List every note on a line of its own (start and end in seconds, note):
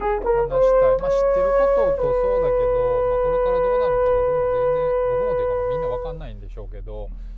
0.00 0.22 G#4
0.24 0.49 A#4
0.50 1.00 C5
1.00 1.98 C#5
1.98 6.19 B4